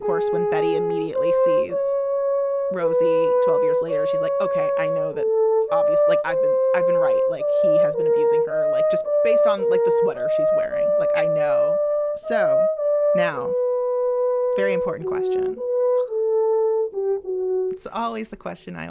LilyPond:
\new Staff \with { instrumentName = "horn" } { \time 4/4 \tempo 4 = 108 gis'2 c''4 cis''4~ | cis''4 b'2 cis''4~ | cis''4~ cis''16 a'4 d''4 c''8.~ | c''4~ c''16 d''4 ais'4 dis''8.~ |
dis''16 d''4 ais'4 dis''4 d''8.~ | d''2 dis''4 d''4 | b'2. fis'4 | b'4 a'4. g'8 fis'4 | }